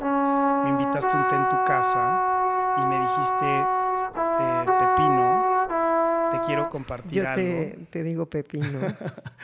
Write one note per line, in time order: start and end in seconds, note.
0.00 1.01 C#4
1.01 4.12 F#4
4.16 4.66 E4
4.66 5.69 F#4
5.69 6.73 E4